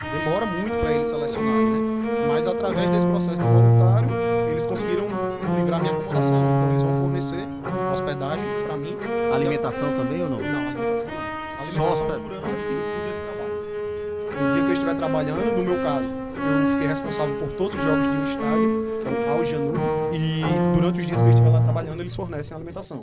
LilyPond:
\new Staff \with { instrumentName = "double bass" } { \time 4/4 \tempo 4 = 88 dis'4 ais4 a4 ais4 | f4 ais,4 ais4 gis8 fis8 | f8 dis8 cis2~ cis16 fis8.~ | fis16 gis4 ais4 c'4 d'8 ais16~ |
ais16 dis'4 dis4 gis4.~ gis16~ | gis4 cis'4 c'8 ais8 c'4 | cis'4 gis4 cis'4 a4 | ais4 dis4 f4 ais,4 | }